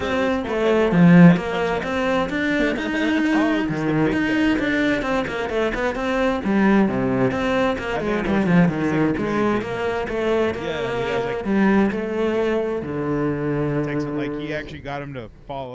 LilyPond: \new Staff \with { instrumentName = "cello" } { \time 4/4 \tempo 4 = 131 c'4 a4 f4 ais4 | c'4 d'4 dis'2 | dis4 dis'4 d'4 c'8 ais8 | a8 b8 c'4 g4 c4 |
c'4 ais8 gis8 g8 f8 dis4 | gis4 ais4 a4 ais4~ | ais4 g4 a2 | d1 | }